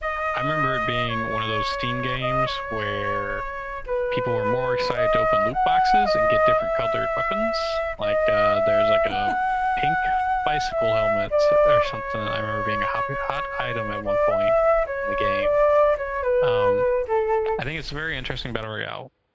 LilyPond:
\new Staff \with { instrumentName = "flute" } { \time 4/4 \tempo 4 = 109 dis''2 cis''2 | dis''8 cis''2~ cis''8 b'4~ | b'4 dis''4 fis''4 dis''4 | e''2~ e''8 dis''4 e''8~ |
e''8 fis''2. e''8~ | e''8 d''4 cis''2~ cis''8~ | cis''4. d''8 e''4 cis''4 | d''4 cis''8 b'4. a'4 | }